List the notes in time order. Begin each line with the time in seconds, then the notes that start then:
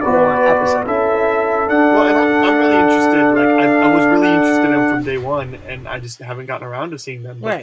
0.00 B3 F#4 B4 D5
0.85 C#4 E4 A4 E5
1.67 D4 F#5
3.35 F5
4.20 F#5